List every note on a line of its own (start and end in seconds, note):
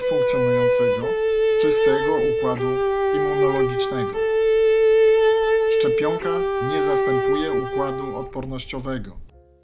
0.00 1.01 B4
1.01 2.56 A4
2.58 4.13 G4
4.13 6.20 A4
6.22 8.29 G4